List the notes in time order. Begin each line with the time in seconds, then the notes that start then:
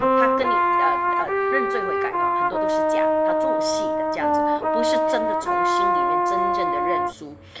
0.00 C4
0.42 F4
1.27 G4
2.12 F4
2.52 D#4
4.19 D4
4.63 D#4
5.45 F4